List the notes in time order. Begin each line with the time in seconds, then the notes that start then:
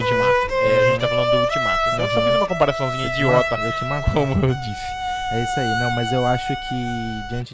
0.00 B4
0.49 C5
1.00 D5
1.49 E5
1.98 D5
2.49 E5
4.46 F#5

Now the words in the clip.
Ultimato. É, A gente tá falando do Ultimato. Então eu só fiz uma comparaçãozinha Você idiota? Eu te mato. como eu disse. É isso aí. Não, mas eu acho que diante